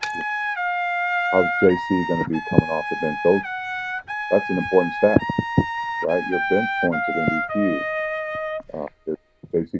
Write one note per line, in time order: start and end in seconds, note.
0.00 0.56 G#5
0.56 1.69 F5
1.69 2.27 A#5
2.33 3.43 G#5
3.43 4.01 F#5
4.07 5.19 G#5
5.19 6.06 A#5
6.08 6.31 G#5
6.31 6.89 G5
6.91 7.49 F5
7.49 8.64 D#5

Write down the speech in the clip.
how's JC going to be coming off the bench? Those that's an important stat, right? Your bench points are going to be huge. Uh, is JC